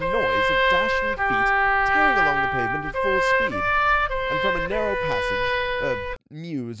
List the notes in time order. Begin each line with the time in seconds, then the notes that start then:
0.00 C5
1.17 G4
2.93 C5
3.50 D5
4.09 C5
4.70 B4